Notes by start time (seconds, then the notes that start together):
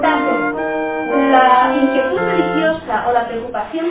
0.00 D4 F4 A#4 F5
0.53 D#4 G5
1.04 A#3 D5
1.11 F4
1.60 C4 E4 C5
2.15 F3 A4 F5